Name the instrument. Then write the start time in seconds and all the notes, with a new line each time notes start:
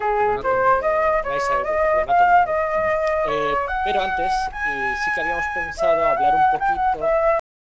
flute
0.00 G#4
0.43 C5
0.81 D#5
1.23 C#5
1.64 D#5
2.07 F5
2.45 D#5
3.27 C#5
3.67 F#5
4.52 G#5
5.77 E5
6.16 F#5
6.59 G5
6.75 F#5
7.00 E5